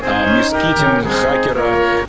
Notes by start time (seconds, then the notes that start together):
0.00 C4 D#4 G#4 C5
0.25 C#4
0.51 D#4 G4 A#4
0.76 D#3 C#4
1.03 G#3 C4 D#4 G#4
1.54 A#3 F4 A#4 C#5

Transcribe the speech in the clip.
Miss Kittin, Хакера,